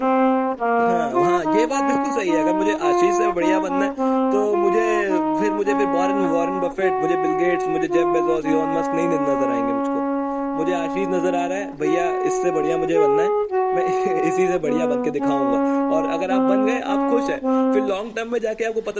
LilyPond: \new Staff \with { instrumentName = "saxophone" } { \time 4/4 \tempo 4 = 107 c'4 ais4 f'8 dis'8 cis'4 | dis'4 f'4 dis'8 cis'8 c'4 | f'4 dis'4 cis'2 | fis'2 f'4 cis'4~ |
cis'1~ | cis'4 fis'2 gis'4 | fis'2 b4 cis'4~ | cis'4 c'4 cis'4 c'4 | }